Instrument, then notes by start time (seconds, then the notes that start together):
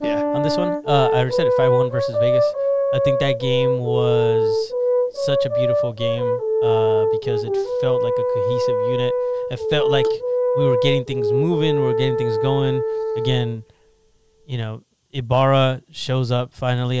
horn
0.00 D4
0.84 A4
1.29 B4
1.90 C#5
2.13 D5
2.53 C#5
3.39 B4
3.83 A4
4.69 B4
5.14 C#5
5.49 D5
5.97 C#5
6.17 B4
6.38 A4
7.22 G#4
7.46 G4
7.64 B4
9.56 A4
10.19 B4
11.06 G#4
11.49 A4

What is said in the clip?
Yeah. On this one, uh, I already said it. Five one versus Vegas. I think that game was such a beautiful game uh, because it felt like a cohesive unit. It felt like we were getting things moving, we were getting things going. Again, you know, Ibarra shows up finally.